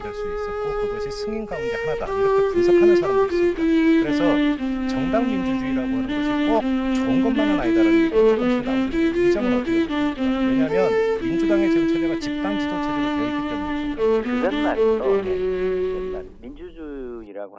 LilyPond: \new Staff \with { instrumentName = "viola" } { \time 4/4 \tempo 4 = 118 gis'2. ais'4 | g'4 f'4 g'8 f'8 e'4 | d'4 c'2. | d'4 c'4. d'8 e'4 |
a8 b8 c'8 e'8 f'8 b8 e'8 d'8 | c'4 a'4 e'2 | d'2.~ d'8 a8 | b8 d'8 a8 g8 fis2 | }